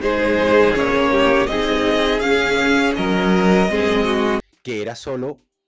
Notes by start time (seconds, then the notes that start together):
0.00 G#3 D#4 G#4 C5
0.74 A#3 C#4 C#5
1.11 G4
1.46 C4 D#4 G#4 D#5
2.19 C#4 F5
2.95 F#3 A#4 D#5
3.68 G#3 C4 G#4
4.04 F#4